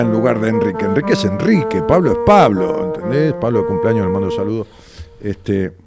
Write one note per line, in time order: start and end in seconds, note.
0.00 0.49 F3
0.49 0.72 A#3
0.72 0.97 A3
1.01 1.51 G3
1.51 2.01 A3
2.01 2.52 A#3
2.54 2.99 D#3
2.99 3.49 F3
3.50 4.52 A#3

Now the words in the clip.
en lugar de Enrique. Enrique es Enrique, Pablo es Pablo, ¿entendés? Pablo de cumpleaños, le mando saludos. Este,